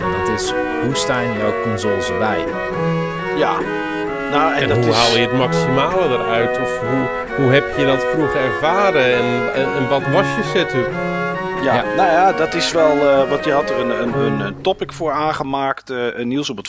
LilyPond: <<
  \new Staff \with { instrumentName = "trumpet" } { \time 4/4 \tempo 4 = 132 cis''4 b'4 e''2 | dis''4 e''8 dis''8 cis''2 | b'4 e''2 dis''4 | e''4 cis''4 dis''4 e''4 |
fis''4 dis''4 cis''4 fis''4 | f''4 fis''4 gis''4 fis''4 | f''4 ais''4 gis''4 fis''4 | f''4 dis''2 cis''4 | }
  \new Staff \with { instrumentName = "saxophone" } { \time 4/4 ais'4 fis'4 b'4 cis''4 | b'2. ais'4 | gis'2 fis'2 | gis'4 fis'2 gis'4 |
cis''4 b'4 gis'4 cis''8 ais'8 | b'4 ais'4 cis''4. c''8 | cis''2 c''4 cis''8 dis''8 | d''8 cis''4 c''16 ais'16 c''4 gis'4 | }
  \new Staff \with { instrumentName = "cello" } { \time 4/4 fis'4 dis'4 gis'4 fis'4~ | fis'4 e'8 fis'8 gis'4 fis'8 e'8 | dis'4 cis'2 b4~ | b4 ais4 b2 |
fis'2 f'4 fis'4 | gis'4 cis'4 f'4 fis'4 | gis'4 fis'8 f'8 dis'4 ais'4 | gis'4 ais'8 dis'8 gis'8 fis'8 f'4 | }
  \new Staff \with { instrumentName = "double bass" } { \time 4/4 fis4 b8 ais8 gis4 ais4 | b8 ais8 gis8 fis8 e4 fis4 | gis4 cis'4 ais4 b4 | e4 fis4 b4 gis4 |
ais4 b2 ais4 | gis4 fis4 cis4 dis4 | f4 fis4 gis4 ais8 c'8 | cis'4 fis4 gis4 cis4 | }
>>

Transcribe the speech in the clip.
En dat is, hoe staan jouw consoles erbij? Ja. Nou, en, En, dat hoe is... haal je het maximale eruit? Of hoe, hoe heb je dat vroeger ervaren? En, en wat was je setup? Ja, Ja. nou ja, dat is wel. eh want je had er een, een, een, topic voor aangemaakt, eh Niels, op het